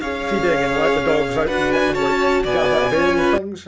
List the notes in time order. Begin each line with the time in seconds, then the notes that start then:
0.00 C#4 G#4 C#5 F5
1.46 D4 F#4 B4 F#5
1.72 G#5
1.93 C#4 C#5 A5
2.43 B3 D5 G#5
2.91 C#4 F4 C#5
3.17 B4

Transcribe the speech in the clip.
feeding and let the dogs out and let them like get a bit of air and things.